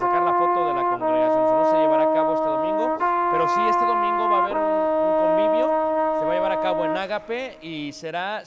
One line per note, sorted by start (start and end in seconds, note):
0.00 1.00 F4
1.00 2.99 D#4
2.99 4.49 F4
4.52 7.02 D#4